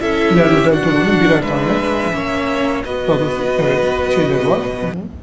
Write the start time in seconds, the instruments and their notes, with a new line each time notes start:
0.00 cello C#4, viola E4, violin A4 E5
0.36 violin G4
0.69 cello D4, viola D4, violin F#4 F#5
1.41 cello G#3, violin B4 E5
2.12 cello A#3, viola C#4, violin C#5
2.84 cello B3, viola F#4, violin B4 D#5
4.25 cello B2